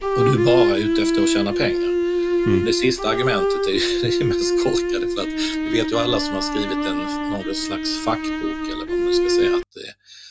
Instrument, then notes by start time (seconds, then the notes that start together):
viola
0.01 G4
0.36 F4
0.73 E4
1.48 F4
2.97 G4
3.72 F4
5.19 D#4
5.92 D4
7.39 D#4
8.88 F4